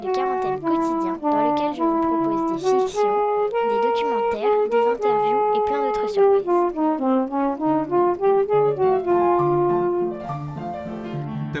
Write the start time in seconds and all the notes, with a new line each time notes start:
0.00 F#4
0.59 E4
1.19 D4
1.75 E4
2.60 F#4
2.93 G#4
3.50 A#4
4.39 G#4
4.68 A#4
4.98 G#4
6.12 G4
6.42 F4
6.72 D#4
6.98 C4
7.28 C#4
7.57 D#4
7.87 F4
8.18 G4
8.45 G#4
8.74 F#4
9.02 F4